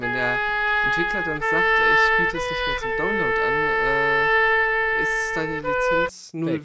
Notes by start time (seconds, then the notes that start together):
0.01 G#4
1.40 A4
2.33 B4
2.81 A4
5.63 B4